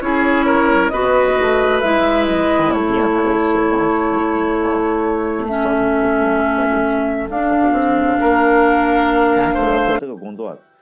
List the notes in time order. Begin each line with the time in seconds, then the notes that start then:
0.00 C#4 E4 G#4 C#5
0.45 A#4
0.88 B3 F#4 B4 D#5
1.41 A3
1.80 G#3 E4 E5
2.28 D#5
2.72 A3 A4 C#5
5.47 C#4 E5
7.29 D4 F5
7.72 C4
8.19 A#3 A#4
9.54 A3 C5